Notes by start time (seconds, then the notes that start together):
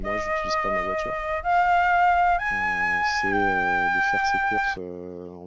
0.03 D#5
1.43 F5
2.38 G#5
3.32 G5